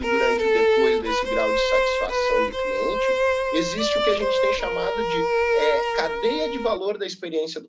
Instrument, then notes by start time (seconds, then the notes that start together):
violin
0.02 A#4
0.38 A4
1.05 B4
1.24 C5
2.08 B4
2.52 C5
3.77 D5
4.20 C5
4.58 A#4